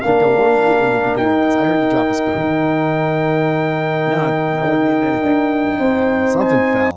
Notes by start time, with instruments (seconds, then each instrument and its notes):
0.00 tuba A#3, trombone D4, horn A#4, trumpet F5
1.17 tuba D#4, trombone D#4, trumpet G5
2.34 tuba D#3
4.63 tuba D#4
5.20 tuba D4
5.78 tuba C4, horn C5
6.39 trumpet G#5